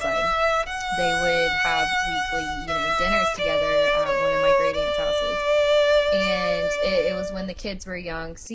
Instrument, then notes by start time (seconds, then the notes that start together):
violin
0.00 E5
0.66 F#5
2.67 E5
3.38 D5
4.05 C#5
4.73 D5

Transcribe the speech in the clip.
side they would have weekly, you know, dinners together at one of my great aunt's houses and it, it, was when the kids were young. So